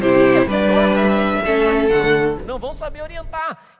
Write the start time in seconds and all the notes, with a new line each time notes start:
0.00 C3 E4 G4 C5
0.46 G3 D4 B4 D5
0.95 E5
1.45 A3 C#4 A4
1.88 D3 A3 F#5